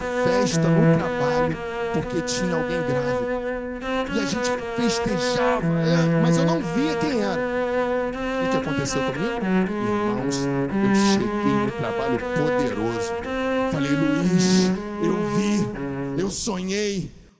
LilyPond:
\new Staff \with { instrumentName = "cello" } { \time 4/4 \tempo 4 = 118 b4 e4 b4 ais4 | b2.~ b8 c'8 | cis'8 b8 ais4 b4 e4~ | e4 ais4 b2 |
c'4 cis'8 c'8 ais8 fis8 gis4 | cis4 g4 gis4 ais4 | b4 ais4 c'4 cis'4 | fis4 gis2 cis4 | }